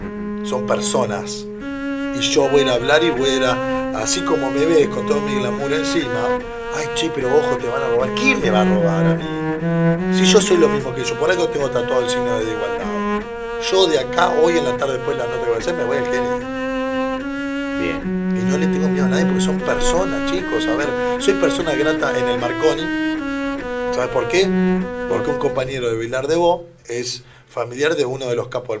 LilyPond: \new Staff \with { instrumentName = "cello" } { \time 4/4 \tempo 4 = 75 gis2 cis'4 c'8 ais8 | c'4 cis'4 gis4 cis'8 b8 | ais4 b8 ais8 gis8 fis8 e8 dis8 | e8 fis8 gis8 ais4 b4 ais8 |
gis8 ais4 b4 ais4 b8~ | b8 c'4 cis'4 fis4.~ | fis8 b8 cis'8 dis'8 b8 cis'8 dis'8 b8 | e'8 dis'8 cis'8 b8 ais8 fis8 b4 | }